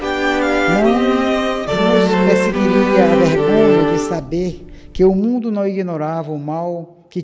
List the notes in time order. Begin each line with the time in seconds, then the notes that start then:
0.00 B3 D4 G4 G5
0.41 F5
0.81 C4 D#5
1.66 F#3 A3 A4 D5
2.11 C5
2.51 G3 B3 G4 B4
2.93 C4
3.31 D3 D4 A4